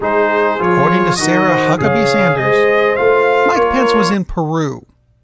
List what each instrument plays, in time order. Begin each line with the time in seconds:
0.00 tuba G#3, trombone D#4, horn G#4, trumpet C5
0.59 tuba F3, trombone F4, trumpet C#5
1.16 tuba D#3, trombone F#4, horn A#4, trumpet D#5
1.47 horn C5
1.77 tuba C#3, trombone G#4, horn C#5, trumpet F5
2.37 tuba G#3, horn C5, trumpet D#5
2.96 tuba A3, trombone F4, trumpet F5
3.55 tuba A#3, horn A#4, trumpet C#5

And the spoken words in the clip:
according to Sarah Huckabee Sanders, Mike Pence was in Peru,